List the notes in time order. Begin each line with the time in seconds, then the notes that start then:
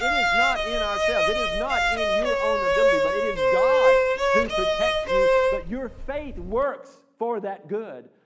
0.00 F5
0.55 D#5
1.69 F5
1.96 D#5
2.24 C#5
3.35 C5
4.17 C#5
4.49 D#5
5.07 C5